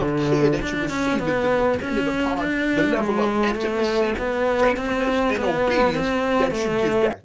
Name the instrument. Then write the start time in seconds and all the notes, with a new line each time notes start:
cello
0.00 D3
0.61 D4
0.89 C#4
1.19 B3
1.81 C#4
2.37 D4
2.97 G#3
3.54 A3
4.18 B3
4.76 C4
5.37 B3
5.94 C4
6.50 A3